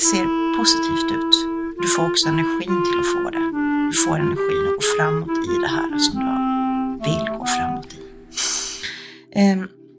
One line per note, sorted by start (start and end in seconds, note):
0.00 1.74 E4
1.75 2.19 F4
2.19 2.62 E4
2.66 3.30 F4
3.30 3.51 E4
3.51 3.93 D4
3.93 4.15 E4
4.16 4.34 F4
4.34 4.78 G4
4.78 5.21 G#4
5.25 5.45 E4
5.45 5.67 F4
5.67 5.89 E4
5.89 6.11 D4
6.11 6.98 C4
6.98 7.38 A3
7.38 7.81 B3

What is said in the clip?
ser positivt ut. Du får också energin till att få det. Du får energin att gå framåt i det här som du vill gå framåt i. Ehm,